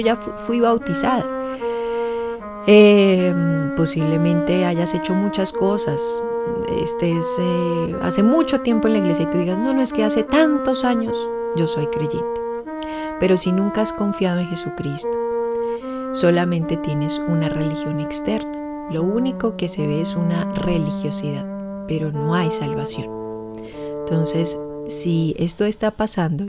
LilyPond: \new Staff \with { instrumentName = "bassoon" } { \time 4/4 \tempo 4 = 76 gis4 cis'8 c'8 ais4 gis4 | cis'4 d'4 dis'4 ais4~ | ais4 b4 c'4 d'4 | dis'8 d'8 c'4 ais2 |
dis'4 e'4 f'4 ais4 | c'4 d'2. | fis4 g2. | a4 a,4 d2 | }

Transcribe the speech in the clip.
ya fui bautizada. Em, posiblemente hayas hecho muchas cosas, estés eh, hace mucho tiempo en la iglesia y tú digas, no, no es que hace tantos años yo soy creyente. Pero si nunca has confiado en Jesucristo, solamente tienes una religión externa. Lo único que se ve es una religiosidad, pero no hay salvación. Entonces, si esto está pasando,